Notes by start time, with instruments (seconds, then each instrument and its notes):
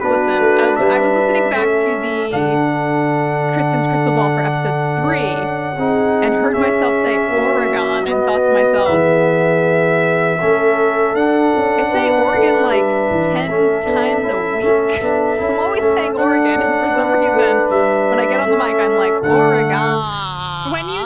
0.00 tuba B3, trombone D4, horn F#4, trumpet B4
0.39 tuba A3
0.75 tuba G3, horn B4, trumpet E5
1.53 tuba A3, trombone C#4, horn A4
2.29 tuba D3, trombone D4, trumpet F#5
5.03 tuba C#4
5.77 tuba C4, trombone D#4, horn G#4
6.52 trombone C#4, tuba C#4, trumpet E5
7.28 tuba A#3, horn F#4
8.05 tuba B3, trombone B3, trumpet D#5
8.85 tuba E3, horn G#4, trumpet E5
10.39 tuba A3, trombone C#4, horn A4
11.14 tuba D4, trombone D4, trumpet F#5
11.56 tuba C#4
11.88 tuba B3, horn B4
12.34 tuba A3
12.70 tuba G3, trumpet E5
13.10 tuba E3
13.45 tuba A3, trombone C#4, horn A4
13.83 tuba B3, trombone D4
14.22 tuba C#4, trombone E4
14.62 tuba A3, trombone C#4
15.00 tuba B3, trombone D4
15.37 tuba C#4, trombone E4
15.80 tuba A3, trombone C#4
16.15 tuba D4, trombone D4, trumpet F#5
16.55 tuba C#4
16.91 tuba B3, horn B4
17.32 tuba A3
17.70 tuba G3, trumpet E5
18.44 tuba A3, trombone C#4, horn A4
19.22 tuba D3, trombone A3, trumpet F#5